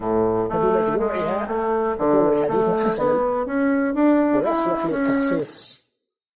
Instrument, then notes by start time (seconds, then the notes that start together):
bassoon
0.00 A2
0.49 A3
0.99 G#3
1.47 A3
1.97 D3
2.47 A3
2.97 B3
3.46 C#4
3.94 D4
4.43 E4
4.90 C#4